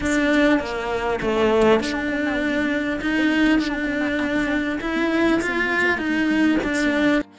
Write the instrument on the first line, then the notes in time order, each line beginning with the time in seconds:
cello
0.01 D4
0.59 A#3
1.21 A3
1.80 D4
3.01 D#4
3.59 D4
4.80 E4
5.41 F4
5.98 D#4
6.63 D4